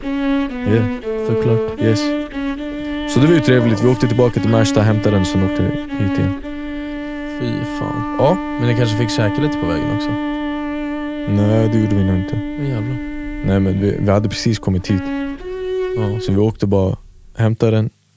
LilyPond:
\new Staff \with { instrumentName = "viola" } { \time 4/4 \tempo 4 = 117 cis'4 b4 a4. d'8~ | d'8 cis'8 d'2.~ | d'8 cis'4 d'2 cis'8~ | cis'8 d'2.~ d'8~ |
d'1~ | d'1~ | d'1~ | d'4 cis'4 fis'2 | }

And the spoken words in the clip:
Yeah, Såklart. yes. Så det var ju trevligt. Vi åkte tillbaka till Märsta, hämtade den och sen åkte hit igen. Fy fan. Ja. Men ni kanske fick käka lite på vägen också? Nej det gjorde vi nog inte. Vad jävlar. Nej men vi, vi hade precis kommit hit. Ja, Så vi åkte bara, hämtade den,